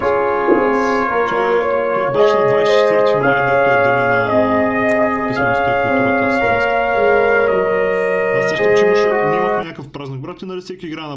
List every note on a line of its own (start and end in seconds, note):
0.00 0.52 C#4
0.00 2.13 F4
0.00 1.08 G#4
0.00 2.12 C#5
0.55 1.08 C4
1.08 2.12 A#3
1.08 1.61 A#4
1.61 2.67 C#5
2.12 3.19 G#3
2.12 6.40 G#4
2.12 3.22 D#5
2.67 3.20 C5
3.21 4.30 C#4
3.21 4.25 C#5
3.21 4.29 F5
4.25 5.37 C4
4.25 5.33 D#5
4.25 5.36 D#5
5.36 5.88 C#4
5.36 8.57 C#5
5.36 7.47 F5
5.88 6.42 C4
6.40 8.54 A#4
6.47 6.95 A#3
6.95 7.48 G#3
7.47 8.56 F#3
7.47 9.62 D#5
8.57 9.63 G#3
8.57 9.10 G#4
8.57 9.63 C5
9.10 9.63 F#4